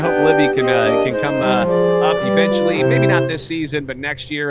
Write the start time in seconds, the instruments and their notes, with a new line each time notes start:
0.00 double bass B3, horn D4 G4, clarinet G5
0.56 double bass C4, horn C4, clarinet D#5
0.82 double bass A#3, horn D4
1.08 double bass G#3, horn D#4 C5, clarinet C5
1.40 double bass G3
1.61 double bass F3, horn G#4, clarinet D5
2.20 double bass G3, horn G4 B4
2.50 horn F4
2.74 double bass C3, horn E4 G4, clarinet C5